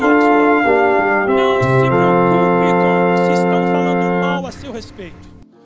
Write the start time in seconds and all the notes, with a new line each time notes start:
0.00 D4 F4 A4 F5
0.64 A#3 D4 G4
0.98 G3
1.26 C4 E5
1.61 C3
1.89 F3 A4 F5